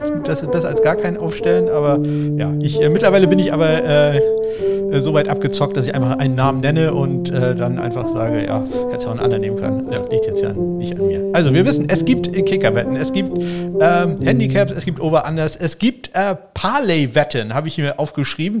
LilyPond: \new Staff \with { instrumentName = "tuba" } { \time 4/4 \tempo 4 = 131 d'8 cis'8 b8 a8 gis4 a4 | d2 a4 d'4 | b4 a4 g2~ | g4 c'4 c4 f4~ |
f4 f'8 e'8 d'8 c'8 b4 | g4 c'8 b8 a8 g8 f4 | g4 c8 d8 e8 f8 g4 | c'4 f4 g4 c4 | }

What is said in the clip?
Das ist besser als gar keinen aufstellen. Aber ja, ich mittlerweile bin ich aber äh, äh, so weit abgezockt, dass ich einfach einen Namen nenne und äh, dann einfach sage, ja, hätte auch einen anderen nehmen können. Also, ja. Das liegt jetzt ja nicht an mir. Also wir wissen, es gibt Kickerwetten, es gibt ähm, Handicaps, es gibt Over-Unders, es gibt äh, Parlay-Wetten, habe ich mir aufgeschrieben.